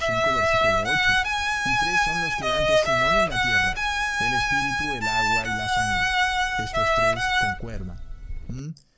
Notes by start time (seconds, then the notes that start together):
0.00 E5
0.84 F#5
1.24 G#5
2.41 D#5
2.85 E5
3.31 F#5
3.76 G#5
5.00 A5
5.44 F#5
6.73 E5
7.15 F#5